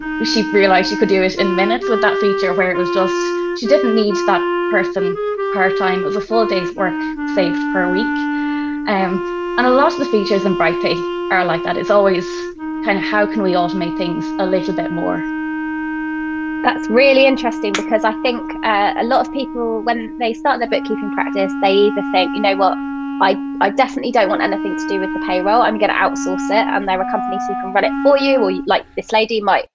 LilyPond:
\new Staff \with { instrumentName = "clarinet" } { \time 4/4 \tempo 4 = 67 dis'4. f'8 g'4 f'4 | g'8 f'4 g'16 gis'16 g'4 f'8 dis'8 | d'2 f'2~ | f'2 dis'2~ |
dis'1~ | dis'2. cis'4~ | cis'2. dis'4~ | dis'4 cis'4 b4 cis'4 | }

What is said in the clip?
she realized she could do it in minutes with that feature, where it was just, she didn't need that person part time. It was a full day's work saved per week. Um, and a lot of the features in BrightPay are like that. It's always kind of how can we automate things a little bit more that's really interesting because I think uh, a lot of people, when they start their bookkeeping practice, they either think, you know what, I, I definitely don't want anything to do with the payroll. I'm going to outsource it. And there are companies who can run it for you, or like this lady might